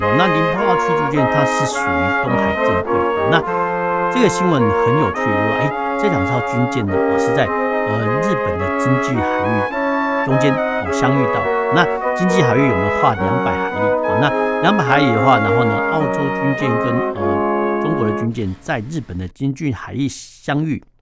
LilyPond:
<<
  \new Staff \with { instrumentName = "trumpet" } { \time 4/4 \tempo 4 = 105 dis''4 cis''4 dis''4 f''4 | dis''4 cis''4 c''2 | cis''4 dis''4 f''2 | dis''2. e''4 |
fis''8 gis''8 a''4 gis''8 fis''8 e''4~ | e''4 dis''4 e''4 fis''4~ | fis''8 gis''4. f''2 | dis''2 cis''2 | }
  \new Staff \with { instrumentName = "saxophone" } { \time 4/4 c''4 ais'4 gis'2 | ais'8 c''8 f'8 g'8 a'2 | ais'4 gis'2. | g'4 gis'4 c''4 cis''4 |
b'4 cis''4 dis''4 cis''4~ | cis''4 b'2 ais'4 | b'8 a'8 gis'2 ais'4~ | ais'4 gis'8 fis'8 f'2 | }
  \new Staff \with { instrumentName = "trombone" } { \time 4/4 gis'4 f'4 dis'4 cis'4~ | cis'8 c'8 cis'8 dis'8 f'2~ | f'4 dis'4 cis'2 | ais4 c'8 dis'8 gis'2 |
fis'4 e'4 dis'4 gis'4 | fis'2 gis'4 cis'4 | dis'2 cis'2~ | cis'4 c'4 gis2 | }
  \new Staff \with { instrumentName = "bassoon" } { \time 4/4 gis4 ais4 c'4 cis'4 | g8 a8 ais4 f2 | ais4 c'4 cis'4 cis4 | cis'4 c'4 gis4 cis'4 |
dis'4 cis'4 c'4 cis'8 b8 | ais4 b8 ais8 gis4 fis4 | b4 c'4 cis'8 c'8 ais8 gis8 | fis4 gis4 cis2 | }
>>